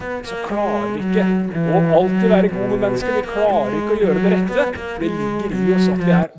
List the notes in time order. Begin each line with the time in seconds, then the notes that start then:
0.00 B3
0.24 A#3
0.50 G#3
0.99 F#3
1.53 E3
2.00 F#3
2.51 B2
3.00 B3
3.24 A#3
3.50 G#3
4.01 F#3
4.48 B3
4.75 A#3
5.01 G#3
5.52 F#3
5.99 F3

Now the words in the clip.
men så klarer vi ikke å alltid være gode med mennesker. Vi klarer ikke å gjøre det rette, for det ligger i oss at vi er